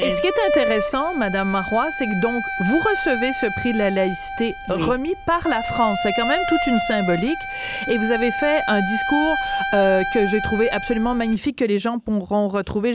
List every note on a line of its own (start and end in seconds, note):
0.00 0.91 D5
0.93 5.43 G5
5.43 7.25 F5
7.26 11.35 G5